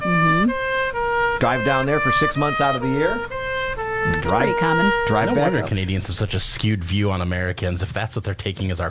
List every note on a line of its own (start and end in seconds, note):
0.00 0.47 D5
0.47 0.93 C5
0.93 1.40 A#4
1.41 1.87 C5
1.87 2.34 D5
2.34 2.80 D#5
2.80 3.27 A#4
3.30 3.76 C5
3.76 4.23 A4
4.24 5.64 A#4